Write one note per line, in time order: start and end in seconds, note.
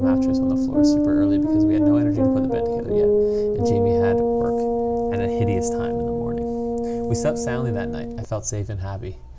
0.00 0.71 C4
0.73 1.44 D4
1.44 1.79 D#4
1.79 2.14 D4
2.17 2.49 C4
2.49 2.85 A#3
2.88 3.58 G#3
3.58 8.22 A#3